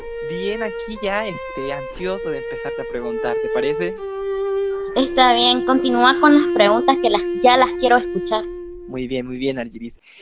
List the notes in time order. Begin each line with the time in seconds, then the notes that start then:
0.00 A#4
0.95 C5
1.98 A#4
3.00 A4
3.98 G4
4.97 F4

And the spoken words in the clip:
Bien, aquí ya este, ansioso de empezarte a preguntar, ¿te parece? Está bien, continúa con las preguntas que las, ya las quiero escuchar. Muy bien, muy bien, Argiris.